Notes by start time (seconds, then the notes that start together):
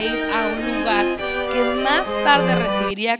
0.00 D#4 A#4 D#5 G5
0.28 D4
0.58 C4 D#4 G#5
0.88 F4
1.17 B3 G4 D5 G5
1.47 F5
1.75 C4 D#5
2.04 G#3 G#4 C5
2.33 F3 D5
2.64 G3 G4 B4